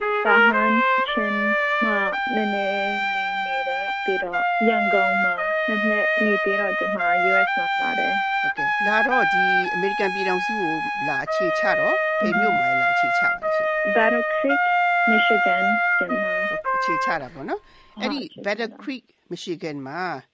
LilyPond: \new Staff \with { instrumentName = "trumpet" } { \time 4/4 \tempo 4 = 112 gis'8 ais'8 c''4 d''2 | g''1 | f''2 dis''2~ | dis''4 f''4 g''2 |
gis''4 g''4 gis''2~ | gis''4 dis''2 f''4~ | f''4 dis''2 f''4~ | f''2 dis''4 c''4 | }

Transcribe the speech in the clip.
စာဟန်ချင်းမှာနည်းနည်းလေးနေတယ်ပြီးတော့ရန်ကုန်မှာ နှစ်နှစ်နေပြီးတော့ဒီမှာ US မှာလာတယ်ဟုတ်ကဲ့လာတော့ဒီအမေရိကန်ပြည်ထောင်စုကို လာအခြေချတော့ဘယ်မြို့မှာလာအခြေချပါလဲရှင် Battle Creek Michigan ကမှာဟုတ်အခြေချတာပေါ့နော် အဲ့ဒီအခြေချတာ Battle Creek Michigan မှာ